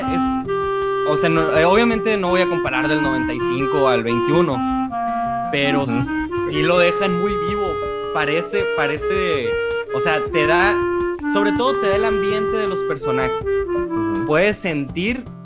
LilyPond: \new Staff \with { instrumentName = "clarinet" } { \time 4/4 \tempo 4 = 134 c'4 g'2.~ | g'4 f'4 dis'4. f'8 | g'4 f'4 c'4 ais4~ | ais8 c'8 cis'8 dis'8 f'8 fis'8 gis'4~ |
gis'2. ais'4 | gis'4 ais'4 gis'4 f'4~ | f'4 d'4 g'2~ | g'4 a'4 g'8 f'8 e'4 | }